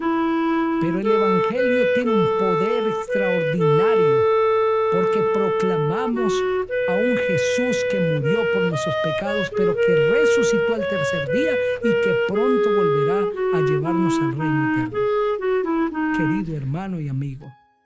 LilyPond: \new Staff \with { instrumentName = "clarinet" } { \time 4/4 \tempo 4 = 117 e'2 a'4 b'4 | a'2 b'4 a'4~ | a'1 | fis'4 b'2. |
ais'4 dis''4 cis''8 gis'8 ais'4~ | ais'4 cis''4 b'4 ais'4 | gis'2 fis'4 e'4 | dis'4 gis'4 fis'8 e'8 dis'4 | }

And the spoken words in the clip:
Pero el Evangelio tiene un poder extraordinario porque proclamamos a un Jesús que murió por nuestros pecados, pero que resucitó al tercer día y que pronto volverá a llevarnos al reino eterno. Querido hermano y amigo,